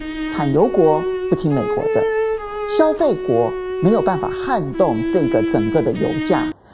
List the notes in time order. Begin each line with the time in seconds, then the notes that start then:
0.00 D#4
0.59 F#4
1.50 G#4
1.80 A4
2.38 G#4
2.99 F#4
4.73 E4
5.95 D#4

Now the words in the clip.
产油国不听美国的，消费国没有办法撼动这个整个的油价。